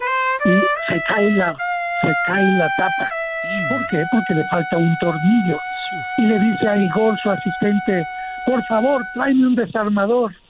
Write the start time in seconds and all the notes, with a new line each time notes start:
0.00 C5
0.39 D5
0.75 E5
1.58 F5
2.33 G5
3.10 E5
3.88 F#5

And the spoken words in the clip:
y se cae la, se cae la tapa. ¿Por qué? Porque le falta un tornillo. Y le dice a Igor, su asistente, por favor, tráeme un desarmador.